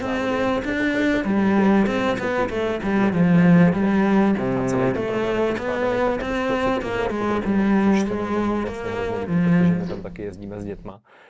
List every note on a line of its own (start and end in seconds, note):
0.00 0.62 C4
0.64 1.24 D4
1.24 1.86 G3
1.86 2.17 C4
2.18 2.49 B3
2.49 2.80 A3
2.83 3.12 G3
3.12 3.73 F3
3.73 4.34 G3
4.38 4.95 C3
4.95 5.56 A3
5.58 6.19 B3
6.21 6.82 C4
6.82 7.10 A#3
7.10 7.41 G#3
7.44 8.06 G3
8.06 8.67 G#3
8.67 9.26 A#3
9.26 9.88 F3